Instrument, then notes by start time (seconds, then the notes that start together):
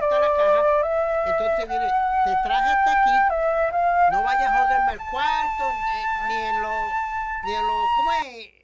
flute
0.00 D5
0.82 E5
1.66 F#5
2.47 G5
3.30 E5
3.71 F5
4.10 G5
4.98 A5
7.43 A#5